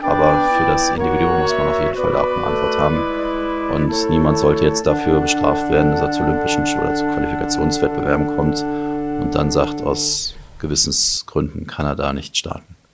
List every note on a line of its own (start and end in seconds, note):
0.00 0.95 B3
0.00 0.49 D4
0.00 0.98 D5
0.00 0.97 G5
0.49 0.97 E4
0.95 1.92 A#3
0.95 2.92 F#4
0.95 1.94 C#5
0.95 1.47 F#5
1.47 1.95 E5
1.94 2.43 B3
1.94 3.87 B4
1.94 3.89 D5
2.43 2.91 A3
2.92 3.89 G#3
2.92 4.83 E4
3.87 4.85 A3
3.87 10.16 A4
3.87 4.83 C#5
4.83 10.17 D3
4.83 10.15 D4
4.83 10.15 F#5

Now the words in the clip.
Aber für das Individuum muss man auf jeden Fall da auch eine Antwort haben. Und niemand sollte jetzt dafür bestraft werden, dass er zu olympischen oder zu Qualifikationswettbewerben kommt und dann sagt, aus Gewissensgründen kann er da nicht starten.